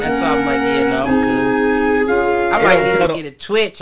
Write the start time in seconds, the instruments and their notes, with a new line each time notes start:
0.00 tuba A#3, clarinet C#4, viola A#4, trumpet F#5
1.03 tuba C4, clarinet D#4, viola G#4, trumpet G#5
2.06 tuba C#4, clarinet F4, trumpet F5
2.56 clarinet F#4, viola A#4